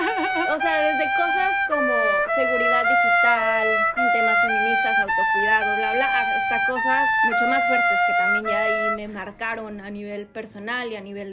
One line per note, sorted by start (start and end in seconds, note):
0.00 0.56 F#5
0.59 1.70 G5
1.70 2.26 D5
2.27 2.83 E5
2.83 3.36 F5
3.36 3.93 E5
3.96 4.48 F5
4.48 5.04 G5
5.07 5.60 A5
5.60 6.72 G5
6.75 7.31 A5
7.31 8.43 F5
8.44 9.00 E5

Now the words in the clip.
O sea, desde cosas como seguridad digital, en temas feministas, autocuidado, bla, bla, hasta cosas mucho más fuertes que también ya ahí me marcaron a nivel personal y a nivel